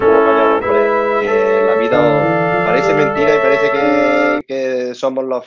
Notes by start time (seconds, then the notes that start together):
0.00 A3 C#4 E4 A4
0.60 G#3 E4 B4 E5
1.26 A3 A4 C#5
1.90 D3 D5 F5
2.20 E3
2.52 F3
2.81 G3
3.14 A3 C#5 E5
3.75 D4 D5 F5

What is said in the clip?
como mayores, hombre, que la vida os parece mentira y parece que, que somos los